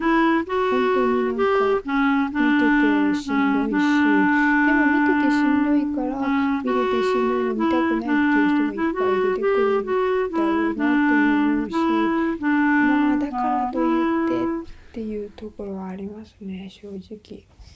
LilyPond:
\new Staff \with { instrumentName = "clarinet" } { \time 4/4 \tempo 4 = 131 e'4 fis'2 g'4 | cis'4 d'2 cis'4 | d'1~ | d'4. cis'4 fis'4.~ |
fis'8 e'4 d'4. e'8 fis'8~ | fis'8 g'4 fis'4 e'4 d'8~ | d'4. e'4. d'4~ | d'4 b4 e'2 | }